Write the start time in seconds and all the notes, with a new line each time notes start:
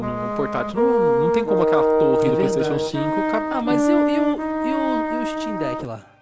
0.00 G#3
0.75 A#3
1.44 D#3
2.92 D#4
3.64 D4
4.37 D#4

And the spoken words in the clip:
O portátil não, não tem como aquela torre é do verdade. PlayStation 5. Ah, mas e o, e, o, e, o, e o Steam Deck lá?